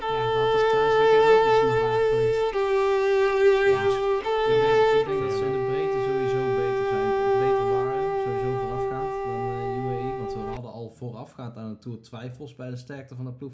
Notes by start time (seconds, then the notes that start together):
0.00 A4
2.52 G4
4.24 A4
5.06 G4